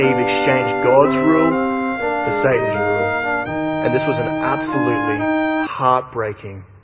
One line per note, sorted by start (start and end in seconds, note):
0.00 0.99 B3
0.00 0.98 D4
0.00 1.98 G4
0.00 0.99 F5
0.99 1.98 C4
0.99 1.99 C4
0.99 1.51 E5
1.51 2.49 F5
1.98 2.24 A#3
1.98 2.49 D4
1.98 5.67 A#4
2.24 2.48 G#3
2.50 2.72 G3
2.50 3.24 D#4
2.50 2.74 D#5
2.72 2.95 G#3
2.72 3.45 F5
2.95 3.44 A#3
3.24 3.46 D4
3.45 4.20 D#3
3.45 4.66 D#4
3.45 4.68 G5
4.22 4.71 D#4
4.66 5.18 D4
4.66 5.16 F4
4.66 5.19 G#5
5.18 5.67 D#4
5.18 5.67 G5